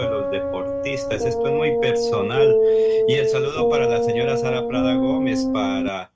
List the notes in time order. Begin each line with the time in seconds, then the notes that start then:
0.00 C#4
1.19 A#3
2.32 A3
3.56 A#3
4.72 C4